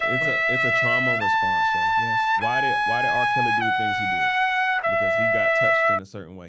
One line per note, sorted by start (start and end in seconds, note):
0.00 1.19 E5
1.20 2.40 A5
2.41 3.61 G#5
3.61 4.81 F#5
4.82 5.99 E5